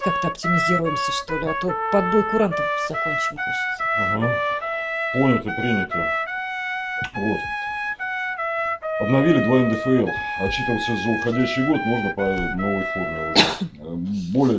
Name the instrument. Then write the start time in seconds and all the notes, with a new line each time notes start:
trumpet
0.00 C#5
0.42 E5
0.84 C#5
1.28 B4
1.46 C#5
1.67 A4
2.50 D5
2.92 E5
3.36 F#5
3.78 E5
4.20 D5
4.60 E5
5.46 F#5
5.90 E5
6.26 F#5
7.13 G#5
7.98 F#5
8.37 E5
8.82 D#5
10.05 G#5
11.31 E5
11.73 G5
12.17 F#5
12.57 E5